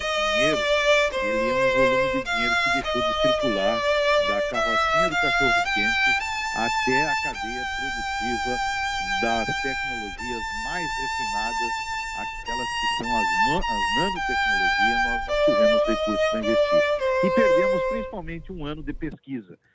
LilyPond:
\new Staff \with { instrumentName = "violin" } { \time 4/4 \tempo 4 = 106 dis''4 d''4 c''2 | f''4 dis''4 d''2 | e''4 f''4 g''4 a''4~ | a''4 g''2.~ |
g''2 a''2~ | a''2 ais''4 a''4 | ais''4 g''2 d''4 | dis''4 d''4 c''2 | }